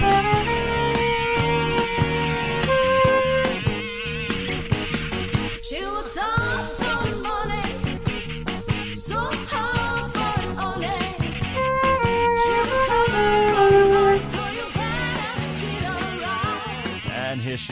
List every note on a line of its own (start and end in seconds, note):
0.01 0.21 G4
0.21 0.43 G#4
0.45 2.66 A#4
2.66 3.55 C5
3.55 11.55 A#4
11.55 11.98 C5
11.98 12.65 A#4
12.69 12.88 C5
12.88 13.10 A#4
13.12 13.55 G#4
13.55 14.21 G4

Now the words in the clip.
Right.